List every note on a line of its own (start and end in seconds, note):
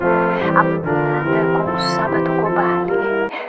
0.00 0.40 F3
0.00 0.42 A3
0.00 0.80 C4
0.00 0.40 F4
0.40 0.82 E3
0.40 0.83 G3
0.40 0.81 G4
0.82 1.22 D3
0.82 1.24 D4
0.82 1.25 F4
0.82 1.65 A#4
1.22 1.63 E3
1.22 2.88 C4
1.22 1.63 G4
1.63 2.06 F3
1.63 2.04 F4
1.63 2.06 A4
2.06 2.47 E3
2.06 2.44 G4
2.06 2.48 G4
2.44 2.86 F3
2.44 3.07 F4
2.44 2.85 A4
2.86 3.27 G3
2.86 3.29 A#3
2.86 3.29 A#4
3.07 3.28 E4